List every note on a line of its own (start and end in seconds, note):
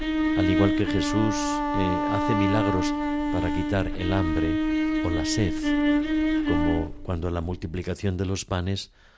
0.00 0.83 D#4
0.85 3.98 D4
3.98 5.62 D#4
5.62 6.04 D4
6.04 6.44 D#4
6.44 6.85 D4